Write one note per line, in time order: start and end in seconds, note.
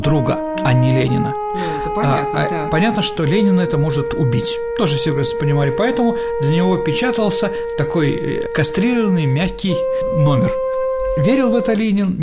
0.00 1.06 D#4
1.06 3.20 G#4
3.24 9.67 A#4
9.67 11.79 C5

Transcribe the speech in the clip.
друга, а не Ленина. Ну, это понятно, а, да. Понятно, что Ленина это может убить. Тоже все понимали. Поэтому для него печатался такой э, кастрированный, мягкий номер. Верил в это Ленин,